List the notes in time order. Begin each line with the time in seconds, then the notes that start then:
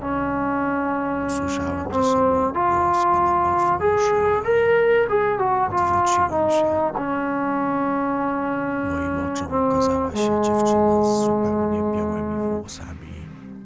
0.00 C#4
1.91 C4
2.54 F4
3.80 G#4
4.44 A#4
5.09 G#4
5.38 F#4
5.71 F4
6.30 D#4
6.96 C#4
9.49 C4
10.12 G#3